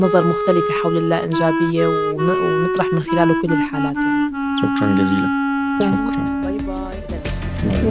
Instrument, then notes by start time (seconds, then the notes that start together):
clarinet
0.00 G#4
1.29 E4
1.74 G#4
2.15 F#4
3.05 E4
3.45 D4
3.69 C#4
3.92 D4
4.30 C#4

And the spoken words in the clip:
نظر مختلفة حول اللا إنجابية ون- ونطرح من خلاله كل الحالات يعني. شكرا جزيلا. شكرا. bye bye.